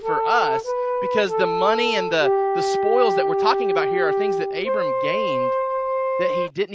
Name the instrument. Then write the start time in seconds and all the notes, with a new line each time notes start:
saxophone
0.00 A4
0.63 B4
1.25 A4
2.16 G4
4.64 C5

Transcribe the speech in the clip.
for us because the money and the, the spoils that we're talking about here are things that Abram gained that he didn't